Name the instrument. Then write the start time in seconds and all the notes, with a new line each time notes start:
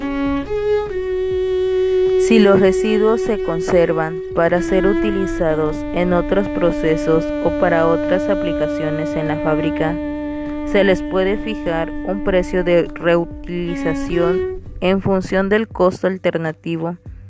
viola
0.00 C#4
0.45 G#4
0.89 F#4
4.55 E4
5.47 D4
13.65 C#4
14.10 F#4